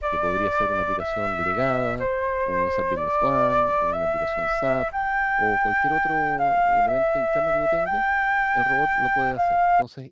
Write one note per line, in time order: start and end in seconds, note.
0.01 0.99 D5
0.99 1.97 E5
1.99 2.96 C5
2.96 3.92 D5
3.92 4.90 E5
4.92 6.38 G5
6.38 6.87 F5
6.87 7.85 E5
7.85 9.33 G5
9.36 9.82 F5